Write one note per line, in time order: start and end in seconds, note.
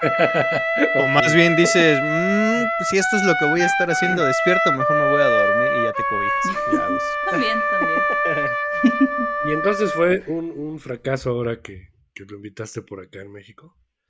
0.00 2.97 E5
2.98 3.58 F#5
3.58 3.88 G5
3.89 4.18 F#5
4.19 4.78 E5
4.78 5.94 D5
5.94 6.53 C#5
6.54 10.10 D5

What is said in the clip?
O más bien dices, "Mm, si esto es lo que voy a estar haciendo despierto, mejor me voy a dormir y ya te cobijas. Ya a gusto. También, también. Y entonces fue un, un fracaso ahora que, que lo invitaste por acá en México.